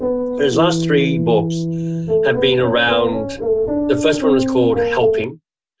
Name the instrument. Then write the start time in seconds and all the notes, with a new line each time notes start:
tuba
0.00 B3
0.51 E3
2.07 A3
2.34 B3
2.61 C#4
2.88 B3
3.11 C#4
3.40 A3
3.67 D4
4.20 C4
4.74 A#3
4.99 A3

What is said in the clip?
But his last three books have been around the first one was called Helping,